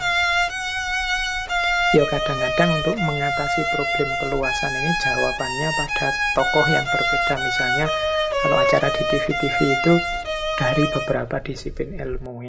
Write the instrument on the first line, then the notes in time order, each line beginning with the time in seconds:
violin
0.00 F5
0.49 F#5
1.49 F5
1.98 D#5
2.96 F5
4.42 G#5
5.39 A#5
5.88 G#5
6.39 F#5
6.85 F5
7.36 F#5
7.84 D#5
8.32 C#5
8.80 D#5
9.30 F5
10.24 D#5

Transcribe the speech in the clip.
namanya. Ya kadang-kadang untuk mengatasi problem keluasan ini jawabannya pada tokoh yang berbeda. Misalnya kalau acara di TV-TV itu dari beberapa disiplin ilmu.